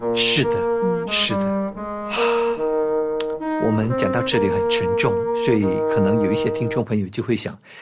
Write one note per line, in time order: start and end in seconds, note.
0.00 0.38 A#2
0.42 1.06 A#3
1.06 1.27 G#3
1.28 1.70 G3
1.75 2.15 G#3
2.15 2.55 A#3
2.55 3.39 D#3
3.39 3.81 D#4
3.88 4.31 C4
4.31 5.59 A#3
5.60 6.84 D#3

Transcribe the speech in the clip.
是的，嗯是的。我们讲到这里很沉重，所以可能有一些听众朋友就会想，